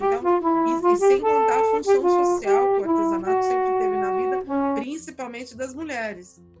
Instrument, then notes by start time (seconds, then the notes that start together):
saxophone
0.00 G4
0.21 F4
0.40 E4
0.81 F4
0.98 G4
1.21 A4
1.84 G4
1.99 F4
2.42 G4
2.82 E4
3.22 F#4
4.44 C#4